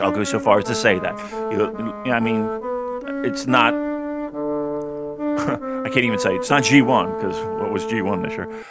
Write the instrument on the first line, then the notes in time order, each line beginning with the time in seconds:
bassoon
0.00 D4
0.22 C#4
0.43 B3
0.63 A3
0.87 G#3
1.30 A3
1.72 G#3
2.18 A3
2.60 B3
3.01 C#4
3.47 D4
4.32 D3
5.16 D4
5.59 C4
6.03 B3
6.46 A3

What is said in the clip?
I'll go so far as to say that. You, I mean, it's not I can't even say it's not G1 because what was G1 this year?